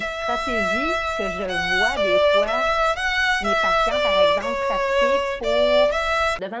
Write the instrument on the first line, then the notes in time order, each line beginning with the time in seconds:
violin
0.00 E5
1.48 F#5
1.96 D5
2.47 E5
2.96 F#5
3.44 E5
3.91 D5
4.41 C#5
5.43 D5
5.91 E5